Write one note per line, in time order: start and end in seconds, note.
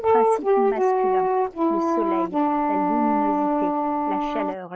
0.00 0.38 A4
0.42 0.73 G4
0.73 1.48 F#4
1.53 2.28 E4
2.28 4.53 D4